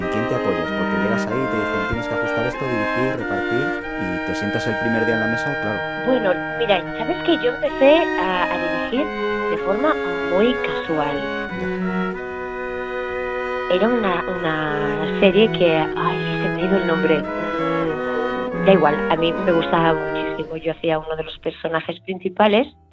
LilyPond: <<
  \new Staff \with { instrumentName = "oboe" } { \time 4/4 \tempo 4 = 94 dis''2 f''4. g''8 | gis''4 f''4 g''2~ | g''2~ g''8. fis''4~ fis''16 | ais''4 gis''4 fis''4 f''4~ |
f''4 fis''4. e''8 dis''4~ | dis''1 | fis''4 gis''4 fis''4 e''4 | dis''4 cis''4 b'4 ais'4 | }
  \new Staff \with { instrumentName = "trumpet" } { \time 4/4 g'8 gis'8 ais'4 c''4 ais'4 | c''4 ais'2.~ | ais'1 | dis''2 c''4 cis''4~ |
cis''2 b'8 ais'8 b'4~ | b'1~ | b'8 ais'8 gis'4 ais'4 b'8 cis''8 | fis'4 gis'8 ais'8 dis'8 f'8 g'4 | }
  \new Staff \with { instrumentName = "horn" } { \time 4/4 dis'2. d'4 | dis'4 f'4 dis'2~ | dis'1 | fis'4 dis'4 gis'2~ |
gis'4 cis'4 fis'2~ | fis'2. gis'4 | fis'4. e'4 dis'4 cis'8 | b4. ais8 b8 cis'8 dis'4 | }
  \new Staff \with { instrumentName = "cello" } { \time 4/4 c'4 g4 a4 ais4 | c'4 d'4 dis'2 | dis1 | dis'4 c'4 gis4 cis'4~ |
cis'8 b8 ais8 gis8 fis4 b4~ | b2~ b8 ais8 gis8 fis8 | e8 dis8 e4 fis4 gis8 ais8 | b4 f8 g8 gis4 dis4 | }
>>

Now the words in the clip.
¿En quién te apoyas? Porque llegas ahí y te dicen tienes que ajustar esto, dirigir, repartir y te sientas el primer día en la mesa, claro. Bueno, mira, sabes que yo empecé a, dirigir de forma muy casual. Ya. Era una, una serie que, ay, se me ha ido el nombre. Mm, da igual, a mí me gustaba muchísimo. Yo hacía uno de los personajes principales